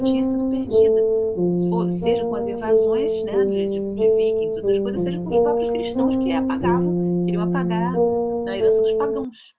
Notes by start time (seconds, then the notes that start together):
0.00 C4
0.71 A3
1.35 F3
2.01 A#3
2.66 A3
3.31 G3
3.97 A3
4.62 G3
4.95 F3
5.30 A#3
5.94 C4
6.62 F3
7.93 A#3
8.58 A3